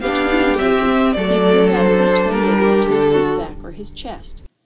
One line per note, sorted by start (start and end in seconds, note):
0.00 0.58 B3
0.00 0.58 D4
0.00 1.13 G4
0.00 0.57 F5
0.58 1.14 C4
0.58 1.16 C4
0.58 1.12 E5
1.12 2.29 F#3
1.12 1.72 A3
1.12 2.58 A4
1.12 1.69 D5
1.72 3.42 D4
1.72 2.30 C5
2.30 2.85 G3
2.30 2.87 A#4
2.58 3.12 G4
2.85 3.41 D3
2.85 3.46 A4
3.12 3.41 F#4